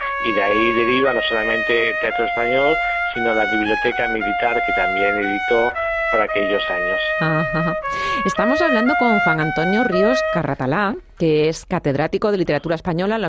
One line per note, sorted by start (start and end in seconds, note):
0.00 1.04 C#5
1.04 2.08 D#5
2.09 3.13 F5
3.14 3.64 F#5
3.64 3.90 G#5
3.91 4.17 F#5
4.20 5.21 F5
5.21 5.73 F#5
5.74 6.26 E5
6.27 7.82 D#5
7.82 8.34 C#5
8.35 8.86 D#5
8.86 9.38 F5
9.39 9.91 F#5
9.91 10.43 D#5